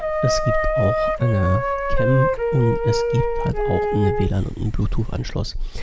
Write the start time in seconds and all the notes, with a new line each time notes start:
0.00 D#5
1.19 C#5
1.96 C5
2.37 A#4
3.53 G#4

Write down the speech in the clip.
es gibt auch eine Cam und es gibt halt auch einen WLAN und einen Bluetooth-Anschluss.